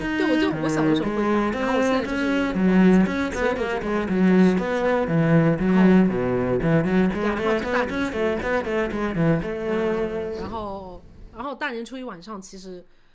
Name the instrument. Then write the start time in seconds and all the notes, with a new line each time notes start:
cello
0.00 D#4
0.51 D#3
1.04 G#3
1.53 C4
2.05 C#4
2.54 F#3
3.06 C#4
3.34 B3
3.56 A#3
3.82 G#3
4.09 F#3
4.58 B3
5.08 E3
5.59 F#3
6.09 B2
6.62 E3
6.84 F#3
7.13 G#3
7.37 A3
7.63 B3
7.89 C#4
8.12 A3
8.42 B3
8.65 A3
8.91 G#3
9.15 E3
9.42 A3